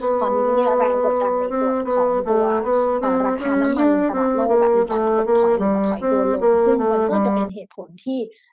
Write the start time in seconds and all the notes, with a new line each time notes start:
0.00 B3
1.49 C4
1.84 B3
2.25 A3
2.62 B3
3.00 C4
3.39 C#4
3.76 D4
4.12 C4
4.48 A#3
4.88 A3
5.25 A#3
5.58 G3
6.00 C4
6.40 A#3
6.77 A3
7.10 G3